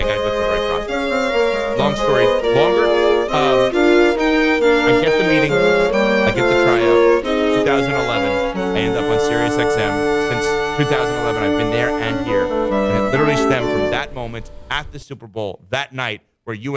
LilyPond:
<<
  \new Staff \with { instrumentName = "violin" } { \time 4/4 \tempo 4 = 137 dis''2 f''2 | dis''4. d''2 dis''8~ | dis''8 f''4 g''4 f''4 g''8~ | g''8 f''4 g''4 f''4 cis''8~ |
cis''8 dis''4 f''2 fis''8~ | fis''1~ | fis''1~ | fis''4 e''2 d''4 | }
  \new Staff \with { instrumentName = "horn" } { \time 4/4 c''2 cis''2~ | cis''8 c''4 f'2 c''8~ | c''8 ais'2.~ ais'8 | c''8 cis''2 c''4 ais'8~ |
ais'8 gis'4. a'8 b'4 a'8~ | a'1~ | a'1 | b'2 a'8 g'8 fis'4 | }
  \new Staff \with { instrumentName = "viola" } { \time 4/4 gis'2. ais'4~ | ais'8 gis'4 ais'4 gis'4 g'8~ | g'8 f'4 dis'4 d'4 dis'8~ | dis'8 gis4 ais4 f'4.~ |
f'8 dis'4 cis'2~ cis'8~ | cis'8 d'2.~ d'8~ | d'1~ | d'2 cis'4 a4 | }
  \new Staff \with { instrumentName = "bassoon" } { \time 4/4 gis2 cis'8 c'8 ais8 gis8 | g8 gis8 b8 ais2 c'8~ | c'8 d'4 dis'4 ais4 dis8~ | dis8 f4 g4 a4 ais8~ |
ais8 c'4 cis'4 cis4 fis8~ | fis8 d2.~ d8~ | d2 d'4. cis'8 | b8 a8 g4 a4 d4 | }
>>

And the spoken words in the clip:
I got to go through the right process. Long story longer. Um, I get the meeting. I get the tryout. 2011. I end up on SiriusXM. Since 2011, I've been there and here. And it literally stemmed from that moment at the Super Bowl that night where you